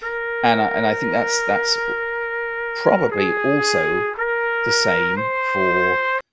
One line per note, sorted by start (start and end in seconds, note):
0.02 3.11 A#4
3.11 4.14 G#4
4.17 5.16 A#4
5.16 6.20 C5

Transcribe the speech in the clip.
and I, and I think that's that's probably also the same for